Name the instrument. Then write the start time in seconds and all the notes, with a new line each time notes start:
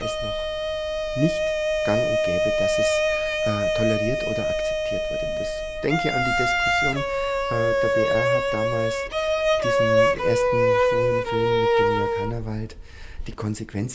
violin
0.00 D#5
5.89 F5
6.94 C#5
9.11 D#5
9.62 C#5
10.18 B4
11.24 A#4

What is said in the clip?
es noch nicht gang und gäbe, dass es äh, toleriert oder akzeptiert wurde. Das denke an die Diskussion, äh, der BR hat damals diesen ersten schwulen Film mit dem Jörg Hannawald, die Konsequenz